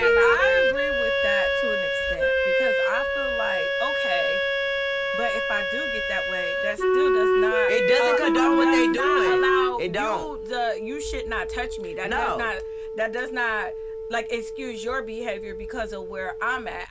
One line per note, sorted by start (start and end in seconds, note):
0.01 0.37 A#4
0.38 0.74 C5
0.74 2.18 C#5
2.18 2.91 C5
2.91 6.75 C#5
6.78 7.51 F#4
7.51 8.22 B4
8.22 8.95 E4
8.98 9.71 F#4
9.71 16.84 A4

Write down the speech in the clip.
have I agree with that to an extent because I feel like okay, but if I do get that way, that still does not. It doesn't uh, condone what does they not doing. Allow It don't. you the you should not touch me. That No. does not. That does not. Like excuse your behavior because of where I'm at.